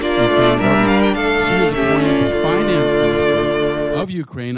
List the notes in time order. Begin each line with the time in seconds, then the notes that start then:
0.00 A#3 D4 F4 D5
0.29 A3
0.57 G3 A#4 E5
0.86 F5
1.02 G5
1.13 A3 A4 F5
1.72 C#4 G4 E5
2.02 F4 D5
2.30 D3 A3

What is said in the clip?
Ukraine government. She was appointed the finance minister of Ukraine.